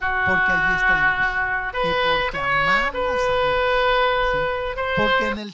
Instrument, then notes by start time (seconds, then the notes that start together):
oboe
0.00 F#4
1.73 B4
2.33 C#5
2.93 B4
4.76 C5